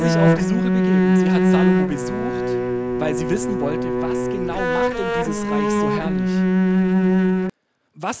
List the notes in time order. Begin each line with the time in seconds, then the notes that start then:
0.00 E3
0.39 F#3
1.89 B2
4.56 B3
4.91 A#3
5.25 G#3
6.04 F#3